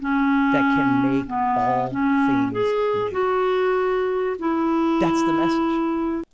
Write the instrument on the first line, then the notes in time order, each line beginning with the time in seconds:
clarinet
0.00 C#4
1.26 B3
1.90 C#4
2.51 G#4
3.11 F#4
4.38 E4